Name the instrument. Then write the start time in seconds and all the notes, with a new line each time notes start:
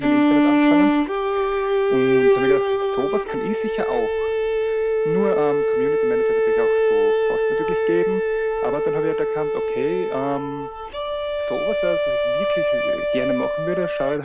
violin
0.00 D4
1.07 G4
3.26 A4
10.92 D5